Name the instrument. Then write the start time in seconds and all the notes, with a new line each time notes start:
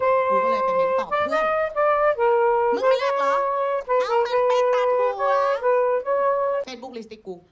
saxophone
0.00 C5
1.09 D5
1.29 D#5
1.74 D5
2.15 A#4
2.80 C5
2.98 C#5
3.86 B4
4.07 A#4
4.29 B4
5.16 C#5
5.59 B4
6.03 C#5